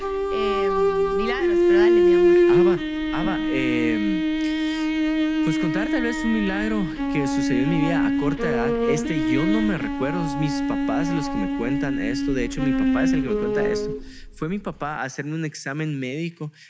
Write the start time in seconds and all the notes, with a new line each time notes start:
0.00 G4
1.39 F4
2.77 D#4
6.96 C#4
8.38 A#3
9.04 D#4
9.79 C#4
12.56 C4
13.26 G#3